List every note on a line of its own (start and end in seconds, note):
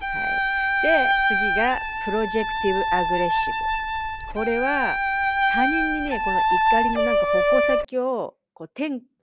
0.00 1.70 G5
1.70 4.30 A5
4.36 6.09 G5
6.10 6.95 A5
6.95 7.82 D5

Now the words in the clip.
はい。で、次がプロジェクティブアグレッシブ。これは、他人にね、この怒りのなんか矛先をこうてん